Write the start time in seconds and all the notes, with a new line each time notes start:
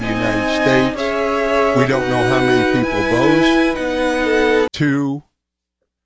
0.00 C4 D#4 D#5 G#5
0.93 C#4 G#4 C#5 E5
1.89 D#4 F#4 B4 F#5
2.80 E4 G#5
3.73 B3 D#4 F#5
4.23 A4